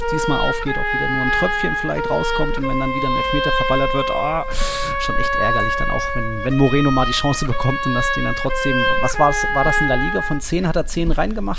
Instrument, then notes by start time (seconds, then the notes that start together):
oboe
0.00 A#4
0.66 G#4
1.95 A#4
2.62 C5
4.57 C#5
6.50 D#5
7.51 C#5
8.48 C5
9.14 G#4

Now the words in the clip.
diesmal aufgeht, ob wieder nur ein Tröpfchen vielleicht rauskommt und wenn dann wieder ein Elfmeter verballert wird, ah, schon echt ärgerlich dann auch, wenn, wenn Moreno mal die Chance bekommt und dass den dann trotzdem, was war das, war das in der Liga von 10, hat er 10 reingemacht?